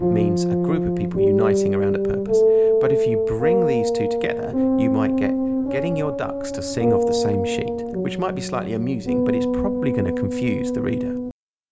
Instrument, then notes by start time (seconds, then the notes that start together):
tuba
0.00 F3
1.14 G3
2.26 A3
3.39 A#3
4.53 C4
5.65 C#4
6.79 A#3
7.92 F#3
9.06 B3